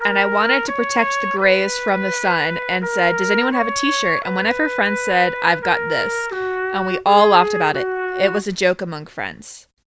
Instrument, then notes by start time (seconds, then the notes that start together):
trumpet
0.00 A#4
0.67 C#5
1.40 B4
2.82 A#4
3.51 C#5
4.24 B4
5.62 A#4
6.31 F#4
7.06 G#4
7.73 F#4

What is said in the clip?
And I wanted to protect the grays from the sun and said, Does anyone have a t shirt? And one of her friends said, I've got this. And we all laughed about it. It was a joke among friends.